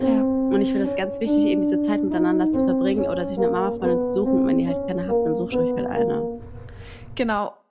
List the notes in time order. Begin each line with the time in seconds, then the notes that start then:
0.00 C4
0.83 C#4
1.26 D4
2.10 D#4
2.53 C4
2.97 C#4
3.37 A#3
3.83 B3
4.24 C4
4.66 C#4
5.08 A#3
5.52 B3
5.94 A#3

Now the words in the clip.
Ja. Und ich finde es ganz wichtig, eben diese Zeit miteinander zu verbringen oder sich eine Mama-Freundin zu suchen. Und wenn ihr halt keine habt, dann sucht euch halt eine. Genau.